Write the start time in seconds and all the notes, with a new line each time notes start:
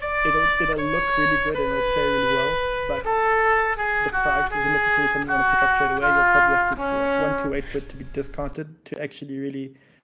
0.00 D5
0.77 C#5
1.53 B4
3.04 A4
3.77 G#4
4.12 F#4
4.50 G#4
5.27 F#4
6.00 F4
6.77 C#4